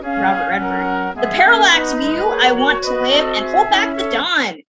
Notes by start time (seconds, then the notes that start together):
0.00 C#4 G#4 F5
0.56 F#3 A#4 F#5
1.13 G#3 B3 G#4 E5
1.44 A#3 C#4
1.68 B3 D#4 F#4 D#5
1.96 G#3 B4
2.22 A#3 G#4
2.29 C#5
2.53 F#4 C#5
2.81 B3 B4 D#5
3.09 C4 A4
3.38 G#4 E5
3.67 C#4 E4
3.95 A4 C#5